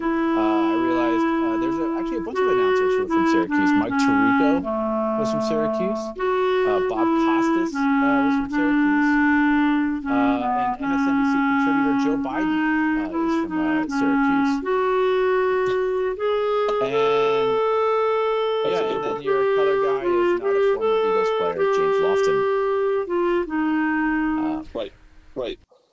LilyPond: \new Staff \with { instrumentName = "clarinet" } { \time 4/4 \tempo 4 = 78 e'2. fis'4 | e'8 d'8 cis'4 a2 | fis'4 e'4 cis'4 d'4~ | d'4 cis'8 b8 cis'2 |
dis'4 e'8 dis'8 cis'4 fis'4~ | fis'4 gis'4 a'2~ | a'4 g'4 f'8 g'8 a'4 | g'2 f'8 dis'4. | }